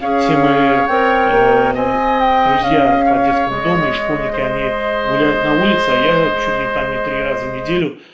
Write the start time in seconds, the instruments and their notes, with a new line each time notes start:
0.00 bassoon C#4, clarinet G#4, oboe C#5, flute F5
0.86 bassoon C4, clarinet A#4, flute G5
1.31 bassoon A#3
1.74 bassoon C4, clarinet G#4, oboe D#5, flute G#5
2.19 flute G5
2.60 bassoon C#4, flute F5
3.05 oboe C#5
3.48 bassoon G#3, flute D#5
4.32 oboe C5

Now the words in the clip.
все мои э, друзья по детскому дому и школьники, они гуляют на улице, а я чуть ли там не три раза в неделю